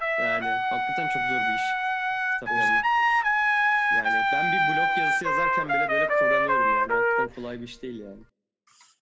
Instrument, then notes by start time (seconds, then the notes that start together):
trumpet
0.00 E5
0.41 F#5
2.45 G#5
2.83 A#5
3.23 G#5
4.04 G5
5.24 C5
5.68 F5
5.88 D#5
6.09 D5
6.48 C5
6.89 A#4